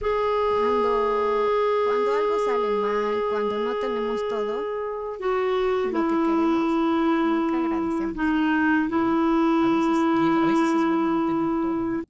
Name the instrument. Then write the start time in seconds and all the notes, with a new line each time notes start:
clarinet
0.01 G#4
5.19 F#4
5.92 E4
8.14 D#4
8.89 E4